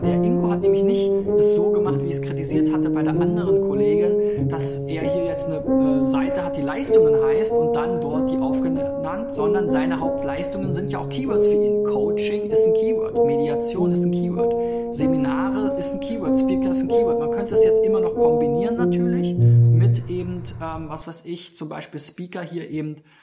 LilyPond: \new Staff \with { instrumentName = "tuba" } { \time 4/4 \tempo 4 = 96 f4 g4 gis4 cis4 | dis4 f8 g8 gis4 cis4 | cis'4 c'4 cis'4 a4 | ais4 c'4 cis'4 gis8 c'8 |
cis'4 cis4 gis2 | a4 ais4 f4 ais4 | c'4 cis'4 c'4 ais4 | a4 ais4 f4 ais,4 | }